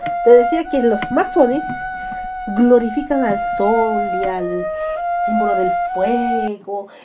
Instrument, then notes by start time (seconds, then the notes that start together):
flute
0.00 F5
0.63 F#5
3.08 F5
4.35 D#5
4.96 F5
5.87 F#5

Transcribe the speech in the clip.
te decía que los masones glorifican al sol y al símbolo del fuego